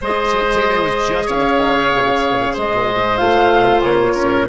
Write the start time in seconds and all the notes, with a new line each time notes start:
0.01 G#3 G#4 C5 D#5
1.26 C#4 C#5 F5
1.95 C#3
2.53 G#3 C5 D#5
3.17 A3 F4 F5
3.83 A#3 C#5
4.13 C#4 A#4